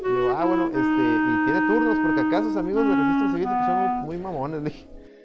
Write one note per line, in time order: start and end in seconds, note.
0.00 0.34 F#4
0.37 0.70 E4
0.70 2.71 D#4
2.71 3.38 C#4
3.40 4.07 B3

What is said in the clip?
Y le digo, ah, bueno, este, y tiene turnos, porque acá sus amigos de registro civil se pusieron muy, muy mamones. Le dije,